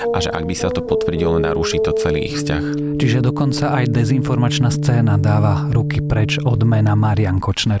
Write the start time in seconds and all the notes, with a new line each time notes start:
0.00 A#3
0.59 B3
0.86 A3
1.15 G#3
1.71 A3
2.27 D3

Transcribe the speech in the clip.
a že ak by sa to potvrdilo, naruší to celý ich vzťah. Čiže dokonca aj dezinformačná scéna dáva ruky preč od mena Marian Kočner.